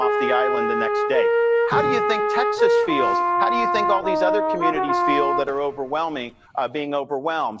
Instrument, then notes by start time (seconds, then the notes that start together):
trombone
0.00 G#4
1.12 A#4
1.72 G#4
2.58 A#4
2.87 F4
4.02 D#4
4.59 F4
4.74 F#4
4.87 F4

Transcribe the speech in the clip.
off the island the next day. How do you think Texas feels? How do you think all these other communities feel that are overwhelming, uh, being overwhelmed?